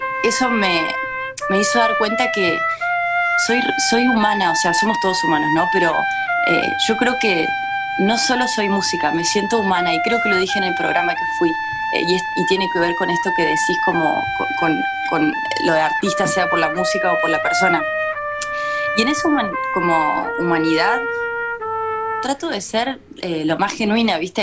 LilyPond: \new Staff \with { instrumentName = "trumpet" } { \time 4/4 \tempo 4 = 86 c''2 d''4 e''4 | f''4 g''4 a''4 ais''4 | a''8 g''8 f''8 g''2~ g''8 | a''2 f''4 g''4 |
a''2 ais''4 a''4 | g''2 a''4 d''4 | dis''4 f''8 dis''8 d''2 | c''4 ais'2 a'4 | }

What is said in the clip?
eso me, me hizo dar cuenta que soy, soy humana, o sea, somos todos humanos, ¿no? Pero eh, yo creo que no solo soy música, me siento humana y creo que lo dije en el programa que fui. eh, y, es- y tiene que ver con esto que decís como con, con- con lo de artista, sea por la música o por la persona. Y en human- como humanidad trato de ser eh, lo más genuina, ¿viste?